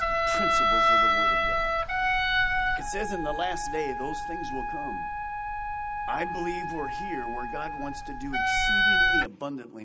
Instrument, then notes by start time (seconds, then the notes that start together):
oboe
0.00 E5
1.88 F#5
2.79 G#5
8.32 F#5